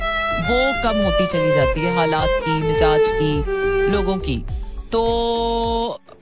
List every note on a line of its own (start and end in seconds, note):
0.00 0.42 E5
0.42 0.85 F5
0.88 1.31 D5
1.31 1.74 C5
1.75 2.18 A#4
2.19 2.41 C5
2.41 2.61 A#4
2.61 3.44 A4
3.44 4.31 G4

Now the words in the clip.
वो कम होती चली जाती है, हालात की, मिजाज की, लोगों की। तो